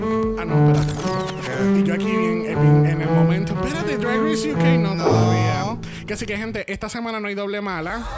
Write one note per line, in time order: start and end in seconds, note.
0.00 0.49 A3
0.49 0.99 D3
1.01 1.52 F#3
1.55 2.03 G3
2.03 2.53 A3
2.54 3.04 D3
3.04 3.54 E3
3.54 3.79 F#3
3.80 4.03 G#3
4.03 4.54 A3
4.54 5.04 E3
5.09 5.59 A2